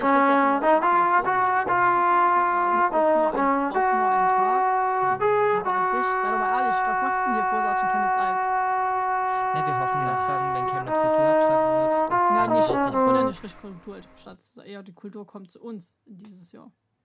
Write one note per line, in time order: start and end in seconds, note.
0.01 0.62 C#4
0.62 0.82 D#4
0.82 1.23 F4
1.25 1.66 F#4
1.68 2.91 F4
2.91 3.33 D#4
3.35 3.74 C#4
3.74 5.20 F#4
5.20 5.61 G#4
5.65 10.85 F#4
10.86 12.10 D#4
12.10 12.48 F4
12.48 12.69 D#4
12.72 12.91 C#4
12.91 13.33 C4